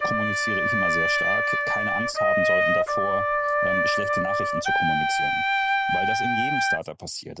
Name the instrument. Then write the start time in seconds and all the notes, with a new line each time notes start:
trumpet
0.00 D5
2.14 D#5
2.87 D5
4.64 G5